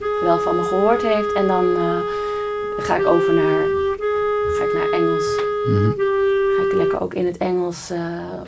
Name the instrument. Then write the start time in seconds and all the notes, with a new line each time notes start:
clarinet
0.00 G#4
2.96 G4
3.98 G#4
5.96 G4